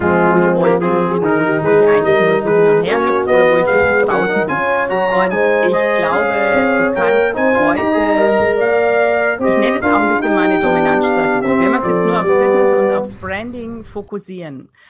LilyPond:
<<
  \new Staff \with { instrumentName = "trumpet" } { \time 4/4 \tempo 4 = 147 f'4. g'8 gis'4 ais'4 | b'8 cis''8 dis''4 b'4 cis''4 | dis''4 f''4 fis''4 gis''4 | ais''4 gis''4 dis''4 f''4~ |
f''4 g''4 gis''4 ais''4~ | ais''4 f''2 dis''4 | f''4 g''2 f''4 | e''4 d''2. | }
  \new Staff \with { instrumentName = "horn" } { \time 4/4 c'2 f'8 gis'4 g'8 | gis'4 ais'4 gis'4 fis'4~ | fis'4 gis'4 ais'4 cis''4~ | cis''4 c''2 cis''4~ |
cis''2 c''4 dis''4~ | dis''4 d''2 c''4 | ais'8 gis'8 g'2.~ | g'4 a'4 g'2 | }
  \new Staff \with { instrumentName = "trombone" } { \time 4/4 gis4. ais8 c'4 dis'4~ | dis'2. cis'4 | b2 cis'8 dis'8 f'4 | fis'8 f'8 dis'4 gis'2~ |
gis'4 ais'4 dis'8 f'8 g'8 gis'8 | ais'2. g'4 | f'4 dis'4 d'2 | c'2 b2 | }
  \new Staff \with { instrumentName = "tuba" } { \time 4/4 f2. dis4 | gis4 g4 gis4 ais4 | b4 gis4 fis4 cis'4 | fis4 gis2 cis'4 |
c'4 ais4 c'8 d'8 dis'4 | g8 gis8 ais2 c'4 | d'4 dis'4 b2 | c'4 f4 g2 | }
>>